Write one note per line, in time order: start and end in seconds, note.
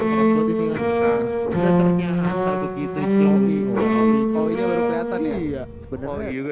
0.00 0.76 A3
0.77 1.53 A#3
1.53 2.28 F3
2.28 3.01 F#3
3.01 3.77 G3
3.79 4.55 A3
4.55 5.31 A#3